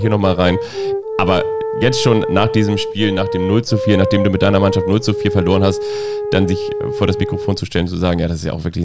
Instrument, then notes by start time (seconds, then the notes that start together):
horn
0.00 A#4
0.22 A4
0.35 A#4
0.72 G4
1.02 A4
2.98 A#4
3.67 C5
4.33 A#4
4.97 G#4